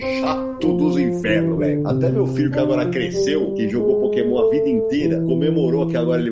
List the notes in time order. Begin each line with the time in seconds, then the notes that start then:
0.01 C4
0.62 F3
1.25 E3
1.56 D3
1.89 C3
2.51 D4
2.83 F3
3.12 G3
3.77 G#3
4.35 A3
5.01 E3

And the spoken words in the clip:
chato dos infernos, velho. Até meu filho que agora cresceu, que jogou Pokémon a vida inteira, comemorou que agora ele